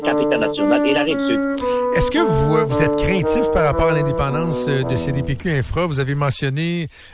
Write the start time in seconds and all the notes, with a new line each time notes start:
0.00 D3
0.56 D4
1.08 C#4
1.58 B3
2.14 A3
2.67 D3
3.20 D#3
3.70 E3
4.26 B2
4.80 E2